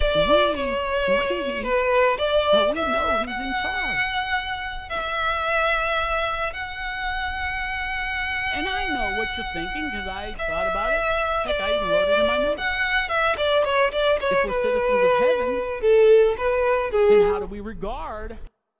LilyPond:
\new Staff \with { instrumentName = "violin" } { \time 4/4 \tempo 4 = 110 d''4 cis''2 b'4 | d''4 e''4 fis''2~ | fis''4 e''2. | fis''1~ |
fis''2. e''4~ | e''4 d''2 fis''4 | e''8 d''8 cis''8 d''8 cis''8 b'4.~ | b'4 a'4 b'4 gis'4 | }